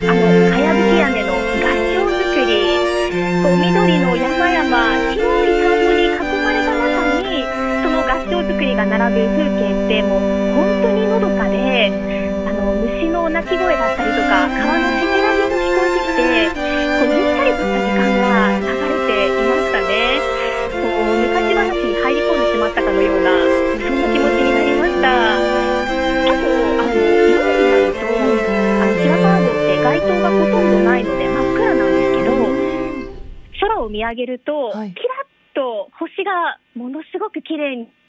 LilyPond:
<<
  \new Staff \with { instrumentName = "violin" } { \time 4/4 \tempo 4 = 58 f''2 g''8 a''16 ais''16 a''4 | g''4 f''4 g''8 f''8 e''4 | d''1~ | d''4 e''8 f''8 g''4 a''4 |
g''8 f''4. e''2 | f''4 d''4 c''4 f''4 | g''2 f''4 e''4 | d''2 c''2 | }
  \new Staff \with { instrumentName = "violin" } { \time 4/4 a'8 ais'8 c''4 d''4 c''4~ | c''8 ais'8 a'4 g'2~ | g'1~ | g'2 c''2 |
d''4 b'4 c''2~ | c''4 ais'4 g'4 c''4 | d''4 c''8 ais'8 a'8 b'8 c''4~ | c''4 b'4 g'2 | }
  \new Staff \with { instrumentName = "viola" } { \time 4/4 c'4. f'2~ f'8 | e'4 f'4 d'4 c'4 | b1~ | b4 c'4. g'8 f'8 e'8 |
d'4 g'2. | f'2 e'4 f'4~ | f'4 e'4 f'8 g'8 a'4~ | a'4 g'8 f'8 e'2 | }
  \new Staff \with { instrumentName = "cello" } { \time 4/4 f8 g8 a4 ais4 f4 | c'4 d'4 b4 c'4 | g1~ | g4 c'8 d'8 e'4 f'4 |
b4 g4 c'4 ais4 | a4 ais2 a4 | b4 c'4 d'4 a8 g8 | f8 d8 g4 c2 | }
>>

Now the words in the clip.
あの、かやぶき屋根の合掌造り、こう緑の山々、広い田んぼに囲まれた中に、その合掌造りが並ぶ風景ってもう本当にのどかで、あの、虫の鳴き声だったりとか、川のせせらぎも聞こえてきて、こう、ゆったりとした時間が流れていましたね。こう、昔話に入り込んでしまったかのような、そんな気持ちになりました。うんあと、はいあの、夜になると、うんあの、白川郷って街灯がほとんどないので真っ暗なんですけど、うん空を見上げると、はいキラッと星がものすごく綺麗に